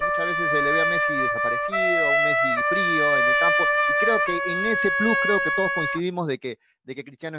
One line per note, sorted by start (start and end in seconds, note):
0.00 1.71 D5
1.71 2.56 E5
2.56 4.25 D5
4.25 5.97 C#5